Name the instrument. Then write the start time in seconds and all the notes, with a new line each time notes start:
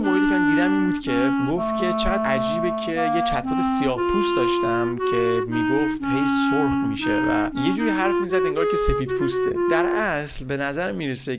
clarinet
0.00 D4
1.03 C#4
1.55 A3
2.94 A#3
3.42 C4
3.94 F4
4.96 F#4
5.47 D#4
5.98 C#4
6.98 D#4
7.51 C#4
7.76 D#4
8.00 F4
8.28 F#4
8.52 G#4
9.05 F#4
9.18 F4
9.29 F#4
9.52 F4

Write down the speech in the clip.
موردی که من دیدم این بود که گفت که چقدر عجیبه که یه چت بات سیاه پوست داشتم که می‌گفت هی سرخ میشه و یه جوری حرف می‌زد انگار که سفید پوسته. در اصل به نظر می‌رسه